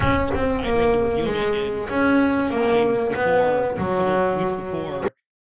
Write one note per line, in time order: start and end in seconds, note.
0.00 0.30 C#4
0.34 0.63 C4
0.63 1.25 A#3
1.25 1.88 G#3
1.89 2.50 C#4
2.50 3.13 A#3
3.14 3.77 B3
3.78 5.04 F#3